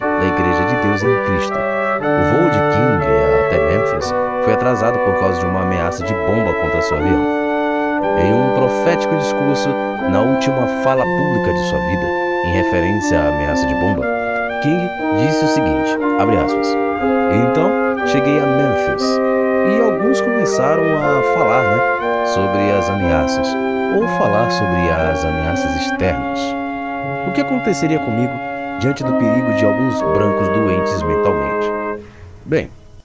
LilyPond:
<<
  \new Staff \with { instrumentName = "trumpet" } { \time 4/4 \tempo 4 = 60 d''4. e''8 fis''4 e''4 | d''2 e''4 fis''4 | g''2. a''4~ | a''2 f''8 g''4. |
f''2 g''4 dis''4 | d''8 dis''8 f''4 g''2 | gis''4 g''4 f''2~ | f''4 dis''4 cis''4 c''4 | }
  \new Staff \with { instrumentName = "horn" } { \time 4/4 a'4 b'8 cis''8 d''4 cis''4 | b'2 a'2 | b'2 c''2~ | c''4 d''2 ais'4~ |
ais'4 c''4 d''4 c''4 | ais'4 c''4 d''4 c''8 g'8 | cis''2 gis'2~ | gis'2 ais'4 gis'4 | }
  \new Staff \with { instrumentName = "trombone" } { \time 4/4 fis'4 g'4 a'4. g'8 | fis'2 e'4 d'4~ | d'2 e'4 f'4~ | f'2. dis'4 |
f'8 g'8 gis'4 g'2~ | g'4 f'2 e'4 | f'4 cis'2.~ | cis'4 dis'2. | }
  \new Staff \with { instrumentName = "tuba" } { \time 4/4 d'4 g4 d4 a4 | b2 cis'4 d'4 | g2 c'4 f4 | f'8 e'8 d'8 c'8 ais4 dis'4 |
d'4 c'4 b4 c'4 | g4 a4 ais4 c'4 | f4 ais8 c'8 cis'4 cis4 | cis'4 c'4 g4 gis4 | }
>>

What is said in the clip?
da Igreja de Deus em Cristo. O voo de King até Memphis foi atrasado por causa de uma ameaça de bomba contra seu avião. Em um profético discurso na última fala pública de sua vida, em referência à ameaça de bomba, King disse o seguinte, aspas, Então, cheguei a Memphis, e alguns começaram a falar né, sobre as ameaças, ou falar sobre as ameaças externas. O que aconteceria comigo diante do perigo de alguns brancos doentes mentalmente? Bem,